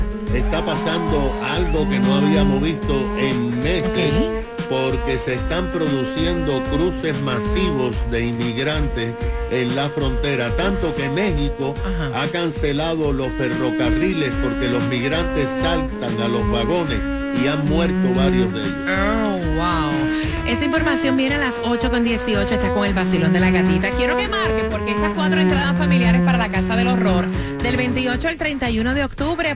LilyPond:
\new Staff \with { instrumentName = "cello" } { \time 4/4 \tempo 4 = 68 gis2 g4 gis4 | a4 ais4 c'2 | gis4 ais2.~ | ais2. dis'4 |
cis'4 c'4 gis4 cis'4 | fis4 cis'4 dis'4 e'4 | ais4 b4 fis4 b8 a8 | gis8 fis8 f4 fis4 cis4 | }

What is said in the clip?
está pasando algo que no habíamos visto en meses. Porque se están produciendo cruces masivos de inmigrantes en la frontera, tanto que México Ajá. ha cancelado los ferrocarriles porque los migrantes saltan a los vagones y han muerto varios de ellos. Oh, wow. Esta información viene a las 8 con 18. Estás con el vacilón de la gatita. Quiero que marques porque estas cuatro entradas familiares para la Casa del Horror del 28 al 31 de octubre